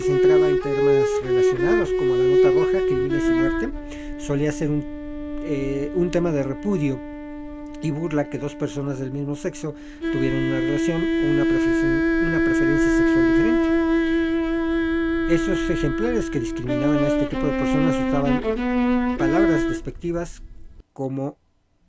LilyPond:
\new Staff \with { instrumentName = "viola" } { \time 4/4 \tempo 4 = 97 fis'4 gis'4 fis'8 f'8 fis'4~ | fis'4 e'4 d'2~ | d'1~ | d'1~ |
d'16 e'2.~ e'8.~ | e'1~ | e'2. d'4 | c'4. b16 a16 b4 e'4 | }